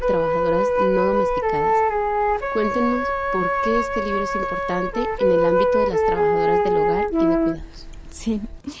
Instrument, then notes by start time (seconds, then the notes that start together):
flute
0.00 B4
1.42 A4
1.89 G#4
2.41 C#5
4.92 A4
5.18 B4
5.91 A4
6.15 G#4
7.10 E4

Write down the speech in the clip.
Trabajadoras no domesticadas. Cuéntenos por qué este libro es importante en el ámbito de las trabajadoras del hogar y de cuidados. Sí,